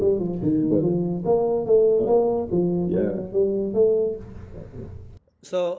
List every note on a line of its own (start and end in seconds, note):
0.00 0.19 G3
0.19 0.40 F3
0.42 0.81 D#3
0.81 1.23 F3
1.25 1.66 A#3
1.66 2.06 A3
2.06 2.48 A#3
2.51 2.91 F3
2.91 3.32 F#3
3.32 3.73 G3
3.73 4.15 A3